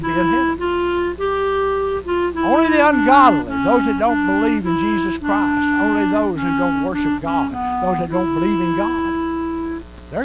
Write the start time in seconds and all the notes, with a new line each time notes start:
0.01 E4
0.57 F4
1.17 G4
2.04 F4
2.32 E4
2.87 D4
3.45 C#4
4.04 D4
4.61 E4
5.20 D4
6.34 C#4
6.90 D4
7.22 C#4
7.50 B3
8.08 E4